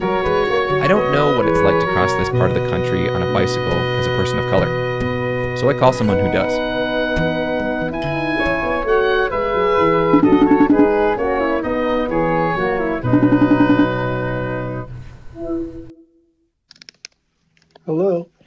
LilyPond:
<<
  \new Staff \with { instrumentName = "oboe" } { \time 4/4 \tempo 4 = 129 cis''2 dis''4 cis''4~ | cis''4 dis''2.~ | dis''1~ | dis''4 fis''2.~ |
fis''4 gis''2 fis''4 | e''2 dis''8 cis''8 b'4 | cis''4 dis''4 cis''2 | b'1 | }
  \new Staff \with { instrumentName = "flute" } { \time 4/4 ais'8 b'8 cis''4. b'4. | ais'4 b'2.~ | b'1~ | b'1~ |
b'2 cis''2 | b'2 a'4 gis'4 | fis'8 e'8 dis'4 gis'4 fis'8 e'8 | dis'1 | }
  \new Staff \with { instrumentName = "horn" } { \time 4/4 fis'2. gis'4 | fis'1~ | fis'1~ | fis'4 dis'2.~ |
dis'4 e'2 fis'4 | gis'2 fis'4 dis'4 | cis'4 b2 ais4 | fis1 | }
  \new Staff \with { instrumentName = "tuba" } { \time 4/4 fis8 gis8 ais8 fis8 b4 e4 | fis4 b,2.~ | b,1~ | b,4 b2.~ |
b4 e'8 dis'8 cis'8 b8 a4 | gis8 fis8 e4 fis4 gis4 | ais4 b4 e4 fis4 | b,1 | }
>>